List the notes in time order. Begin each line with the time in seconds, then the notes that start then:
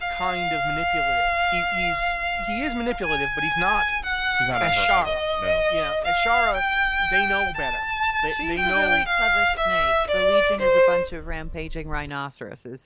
0.00 F5
3.02 G#5
4.03 F#5
4.54 F5
5.04 D#5
6.04 F5
6.53 G5
7.54 A5
8.56 G5
9.05 F5
9.57 E5
10.07 D5
10.59 C5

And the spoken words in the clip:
kind of manipulative. He he's he is manipulative, but he's not He's not on her Azshara. No. yeah, Azshara they know better. They She's they know a really clever snake. The Legion is a bunch of rampaging rhinoceroses